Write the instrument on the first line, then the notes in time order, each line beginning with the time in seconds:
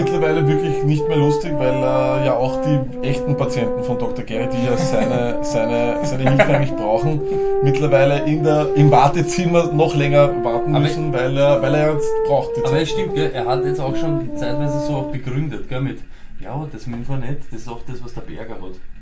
horn
0.00 G4
0.96 A4
1.43 D4
2.38 C4
2.87 B3
4.29 C4
5.23 D4
6.17 C4
6.45 D4
6.65 E4
6.89 F4
7.16 G4
7.84 F4
8.08 D#4
8.35 F4
8.58 G4
9.08 F4
11.42 E4
11.90 A4
12.38 A#4
12.86 A4
13.07 G4
13.34 F#4
13.82 E4
14.26 D4